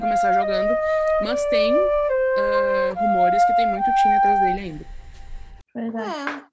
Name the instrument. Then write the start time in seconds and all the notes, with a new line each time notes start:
flute
0.00 F5
0.42 D#5
1.25 D5
2.09 C5
2.94 F5
3.76 G5